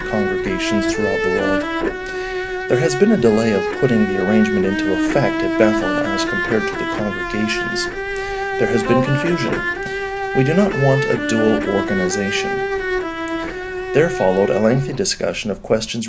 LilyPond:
\new Staff \with { instrumentName = "cello" } { \time 4/4 \tempo 4 = 129 fis'4 e'4 a'4 d'8 e'8 | fis'2. gis'4 | fis'2 dis'4 e'4~ | e'8 d'8 e'8 f'8 g'8 e'8 f'4~ |
f'4 g'2 c'8 d'8 | e'8 f'8 g'2 a'4 | d'4 e'8 fis'8 g'4. fis'8 | e'4 fis'2. | }